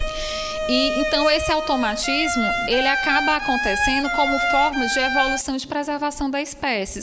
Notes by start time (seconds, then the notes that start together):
0.00 D#5
2.02 F5
2.71 G5
3.38 G#5
4.04 F5
4.72 G5